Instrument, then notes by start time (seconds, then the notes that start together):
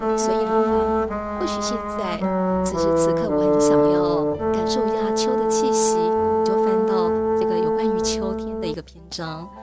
bassoon
0.00 A3
1.09 G#3
2.19 F#3
2.72 E3
3.27 D3
4.37 A3